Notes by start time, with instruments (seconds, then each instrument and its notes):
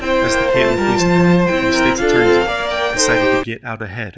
0.00 cello C4, viola E4, violin C5 G5
0.28 cello A#3
0.52 cello A3, viola F4, violin A5
0.76 cello G3, violin A#4
0.97 cello F3, violin C5
1.46 cello C4, viola E4, violin G5
1.72 violin A#4
1.96 cello D4, viola F4, violin A4 F5
2.23 cello C4
2.45 cello A#3, viola A#4, violin D5
2.70 violin G5
2.94 cello D#4, viola A4, violin C5
3.19 viola G4